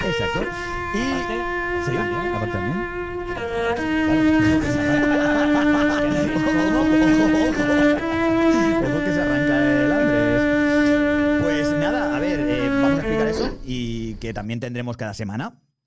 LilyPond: \new Staff \with { instrumentName = "cello" } { \time 4/4 \tempo 4 = 143 ais'4 f'2.~ | f'1 | ais4 dis'2 d'4~ | d'2. dis'4~ |
dis'2 d'4 e'4~ | e'4 d'2.~ | d'1~ | d'2 cis'4 a4 | }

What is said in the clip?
Exacto. Y Aparte- aparte también. Aparte también. De putear a los invitados. Ojo que se arranca. Que nadie- Ojo, ojo, ojo. Ojo que se arranca el Andrés. Pues nada, a ver, eh, vamos a explicar eso y que también tendremos cada semana